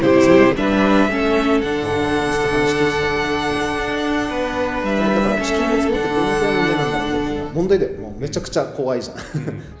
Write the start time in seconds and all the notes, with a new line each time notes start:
0.00 C3 E4 G4 C5
0.56 G3 D4 B4 E5
1.08 A3 C#4 A4
1.61 D3 D4 F#5
3.78 D4
4.30 B3 B4
4.83 G3 E5
5.38 A3 C#4 A4
5.91 D3 D4 F#5